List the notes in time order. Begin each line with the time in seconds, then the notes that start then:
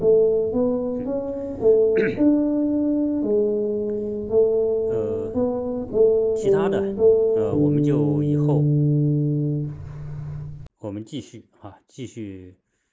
0.00 A3
0.52 B3
1.05 C#4
1.60 A3
2.17 D4
3.22 G#3
4.29 A3
5.34 B3
5.91 A3
6.42 G3
6.97 A3
7.51 D3